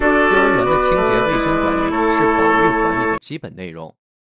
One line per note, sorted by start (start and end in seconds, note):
0.00 0.31 D4
0.00 1.26 F#4
0.00 0.62 A4
0.00 1.91 D5
0.31 0.63 C#4
0.64 0.96 B3
0.64 1.91 B4
0.96 1.28 A3
1.28 1.90 G#3
1.28 3.18 E4
1.90 3.18 A3
1.90 3.18 A4
1.90 3.18 C#5